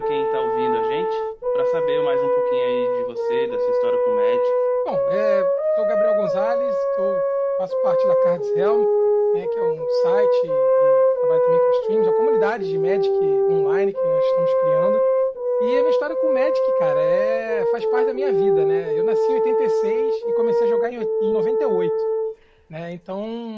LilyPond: \new Staff \with { instrumentName = "horn" } { \time 4/4 \tempo 4 = 86 a'2 b'2~ | b'8 ais'8 b'2 cis''4 | dis''4 cis''2 c''4 | gis'4. ais'8 b'4 c''4 |
b'4 a'4 g'2 | c''2 b'4 c''4~ | c''4 ais'8 a'8 g'4 a'4~ | a'4 ais'4 a'2 | }